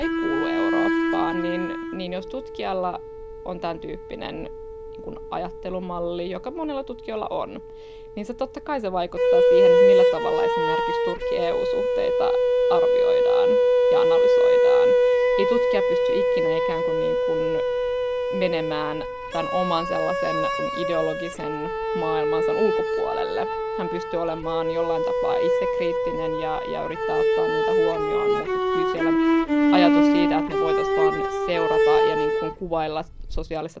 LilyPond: \new Staff \with { instrumentName = "violin" } { \time 4/4 \tempo 4 = 59 e'2 a'2~ | a'1~ | a'4 b'4 ais'4 b'4~ | b'1~ |
b'2. cis''4~ | cis''4 a'2. | b'2~ b'8 a'4 gis'8 | fis'8 e'8 d'4 g'4 a'4 | }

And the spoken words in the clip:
ei kuulu Eurooppaan, niin, niin jos tutkijalla on tämän tyyppinen niin kuin ajattelumalli, joka monella tutkijoilla on, niin se totta kai se vaikuttaa siihen, että millä tavalla esimerkiksi Turkki-EU-suhteita arvioidaan ja analysoidaan. Ei tutkija pysty ikinä ikään kuin, niin kuin menemään tämän oman sellaisen ideologisen maailmansa ulkopuolelle. Hän pystyy olemaan jollain tapaa itsekriittinen ja, ja yrittää ottaa niitä huomioon, mutta kyllä siellä ajatus siitä, että me voitaisiin vaan seurata ja niin kuin kuvailla sosiaalista